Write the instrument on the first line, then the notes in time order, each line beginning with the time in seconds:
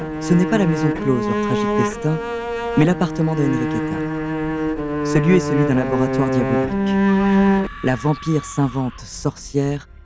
cello
0.00 D#3
0.98 G#3
1.91 A#3
2.87 D#3
4.77 D3
5.73 C3
6.68 G3